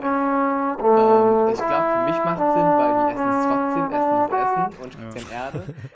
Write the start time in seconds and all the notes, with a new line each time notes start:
0.00 C#4
0.80 A3
1.59 E4
2.37 D4
3.14 C#4
3.90 D4
4.31 F#4